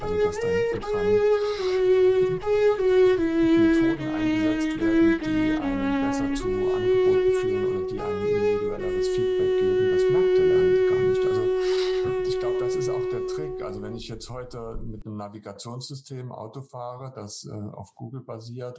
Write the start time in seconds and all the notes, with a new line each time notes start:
0.00 G#4
0.36 A#4
0.81 G#4
1.58 F#4
2.42 G#4
2.78 F#4
3.17 E4
3.98 D#4
4.79 E4
5.21 D#4
5.61 C#4
6.40 F#4
7.98 G#4
8.77 F#4